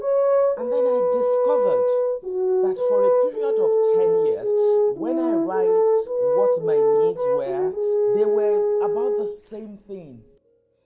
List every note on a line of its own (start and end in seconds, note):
0.00 0.55 C#5
0.57 2.22 B4
2.23 2.76 F#4
2.76 3.31 B4
3.33 4.40 A4
4.40 4.95 G#4
4.96 5.50 E4
5.50 6.05 A4
6.06 6.60 B4
6.60 7.15 A4
7.15 7.43 B4
7.46 7.72 F#4
7.72 9.38 G#4